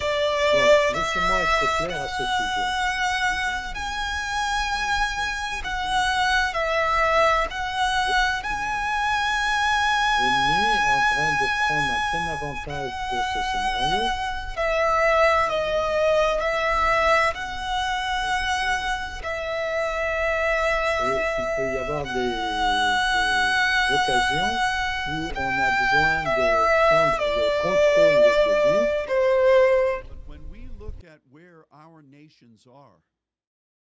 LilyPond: \new Staff \with { instrumentName = "violin" } { \time 4/4 \tempo 4 = 64 d''4 e''4 fis''2 | gis''2 fis''4 e''4 | fis''4 gis''2.~ | gis''4. fis''2 e''8~ |
e''8 dis''4 e''4 fis''4.~ | fis''8 e''2. fis''8~ | fis''2. g''4 | e''4 d''2 c''4 | }